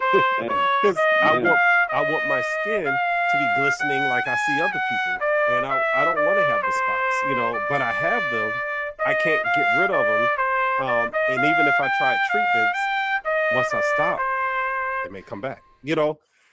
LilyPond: \new Staff \with { instrumentName = "trumpet" } { \time 4/4 \tempo 4 = 127 c''4 cis''4 dis''4 f''4 | dis''2 f''2 | fis''4 gis''4 fis''4 d''4 | e''4 d''4 c''2 |
d''2. dis''4 | f''4 d''4 c''4 d''8 dis''8 | f''4 g''4 f''4 g''4 | dis''4 d''4 c''2 | }